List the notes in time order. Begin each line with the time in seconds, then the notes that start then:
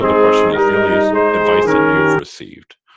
0.00 G#3 C4 D#4 G#4
0.52 G3 D#4 A#4
1.10 G#3 C5
1.38 G#4
1.64 D#3 C#4 A#4
1.94 G4